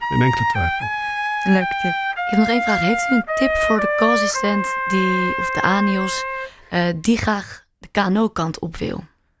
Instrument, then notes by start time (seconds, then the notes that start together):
trumpet
0.00 A#5
0.54 G5
0.80 G#5
1.60 G5
2.16 F5
3.27 D#5
3.77 D5
4.34 C5